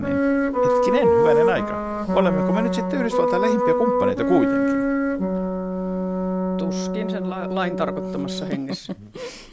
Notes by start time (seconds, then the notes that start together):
0.00 C#4
0.52 B3
1.00 A#3
1.55 G#3
2.06 F#3
3.09 B3
4.15 C#4
5.18 F#3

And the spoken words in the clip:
niin hetkinen, hyvänen aika. Olemmeko me nyt sitten Yhdysvaltain lähimpiä kumppaneita kuitenkin? Tuskin sen la- lain tarkoittamassa hengessä.